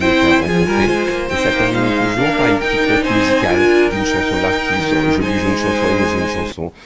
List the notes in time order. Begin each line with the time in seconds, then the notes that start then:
0.00 C4 E4 C5 G5
0.41 F3 F4 G#4 G#5
0.66 G3 A#4
0.86 G#3 C5
1.09 A#3
1.28 C4 D#4 G5
1.52 A#3
1.73 G#3 F5
2.17 A#3 D4 A#4
2.60 D#4 G5
2.84 D4
3.02 C4 C5 G#5
3.47 D4 F4 A#4
3.90 D#4 G5
4.79 D#3
5.19 G#3 C5 G#5